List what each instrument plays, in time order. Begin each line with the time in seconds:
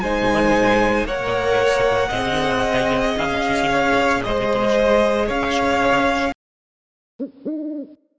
0.00 cello G#3, viola D#4, violin C5 G#5
1.05 cello A#3, viola A#4, violin C#5 F#5
2.08 cello C4, viola G#4, violin D#5
3.17 cello C#4, violin F5
3.69 violin C#5
4.23 cello G#3, violin C5 D#5
5.26 cello C#4, violin C#5 F5